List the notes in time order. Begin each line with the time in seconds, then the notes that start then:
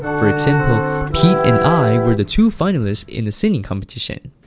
0.00 D3 D4 F#4 A4
0.55 C4
1.10 E3 B3 E4 G4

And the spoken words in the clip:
For example, Pete and I were the two finalists in the singing competition.